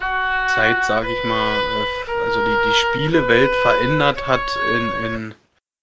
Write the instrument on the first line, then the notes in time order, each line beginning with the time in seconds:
oboe
0.00 F#4
1.02 B4
2.07 A#4
3.11 B4
4.15 C#5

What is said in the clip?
Zeit, sage ich mal, äh, also die, die Spielewelt verändert hat in, in